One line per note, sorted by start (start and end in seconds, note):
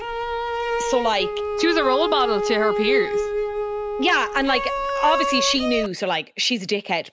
0.00 1.11 A#4
1.15 4.46 G#4
4.46 5.57 C#5
5.59 5.86 D#5